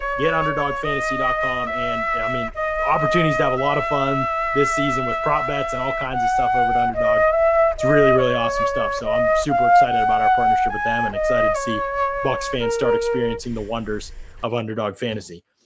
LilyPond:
\new Staff \with { instrumentName = "flute" } { \time 4/4 \tempo 4 = 143 cis''2 dis''2 | e''2 dis''2~ | dis''8 e''2.~ e''8~ | e''2~ e''8 fis''4.~ |
fis''8 dis''4 e''4 dis''4 cis''8~ | cis''4. dis''4 f''4 fis''8~ | fis''4. gis''4 dis''4 cis''8~ | cis''2 ais'2 | }